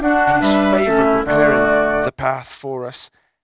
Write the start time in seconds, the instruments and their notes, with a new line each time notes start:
0.00 bassoon D4, clarinet D4, oboe F#4, flute F#5
0.40 bassoon G3, oboe B4, flute E5
0.84 bassoon A3, clarinet C#4, oboe A4
1.04 oboe E4
1.24 bassoon D3, clarinet A3, oboe F#4, flute D5